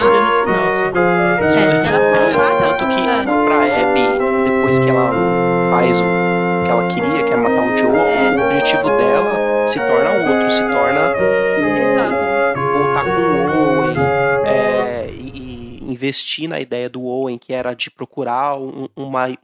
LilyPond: <<
  \new Staff \with { instrumentName = "trumpet" } { \time 4/4 \tempo 4 = 129 cis''4 dis''4 f''4 fis''4 | gis''4 g''2 f''4~ | f''4 e''2 f''4~ | f''1 |
dis''4 f''4 g''4 gis''4~ | gis''4 fis''2 f''4 | dis''2 f''4 cis''4~ | cis''4 fis''4 f''4 dis''4 | }
  \new Staff \with { instrumentName = "horn" } { \time 4/4 ais'2 c''8 d''8 dis''4 | c''4 cis''4 c''8 ais'8 a'4 | g'2. a'4~ | a'2. ais'4~ |
ais'8 gis'4. cis''2 | c''4 cis''4 dis''4 cis''4~ | cis''4 c''4 cis''4 gis'4 | ais'4 c''4 cis''4. c''8 | }
  \new Staff \with { instrumentName = "trombone" } { \time 4/4 f'4 fis'4 gis'4 ais'4 | dis'4 f'4 e'4 f'4 | d'4 c'2.~ | c'2. cis'4 |
dis'2 cis'8 dis'8 f'4 | dis'4 ais'4 gis'2 | ais'4 gis'2 f'4 | fis'2 gis'4.~ gis'16 fis'16 | }
  \new Staff \with { instrumentName = "tuba" } { \time 4/4 ais4 fis4 f4 dis4 | gis4 ais4 c'4 d'4 | b4 c'4 c4 f4~ | f2. ais4 |
c'4 cis'8 c'8 ais4 gis4~ | gis4 ais4 c'4 cis'4 | fis4 gis4 cis'4 cis4 | fis8 f8 dis4 cis4 gis4 | }
>>